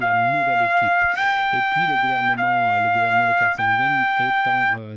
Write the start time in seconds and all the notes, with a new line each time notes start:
0.00 F5
1.16 G5
2.37 F5
3.57 G5